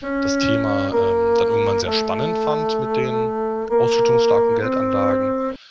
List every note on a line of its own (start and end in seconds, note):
0.02 0.91 C#4
0.91 1.83 A#3
1.85 3.69 A3
3.69 4.61 A#3
4.61 5.53 C4